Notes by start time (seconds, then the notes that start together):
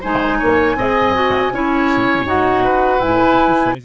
0.00 G#3 D#4 C5 G#5
0.38 A#3 C#5
0.75 C4 G#4 D#5
1.14 F#4
1.52 C#4 E4 C#5
2.25 D#4 F#4 F#5
2.63 B4
2.98 E4 G#5